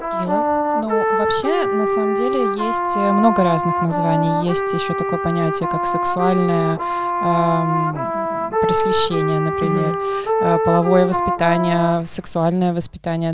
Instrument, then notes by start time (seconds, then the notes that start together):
trombone
0.00 E4
0.26 D4
0.89 A4
1.43 G4
2.58 F4
3.88 D4
4.48 G4
5.61 F4
6.18 G4
6.78 F4
7.95 E4
8.52 A4
9.10 G4
10.25 A4
10.82 G4
11.11 F4
11.38 E4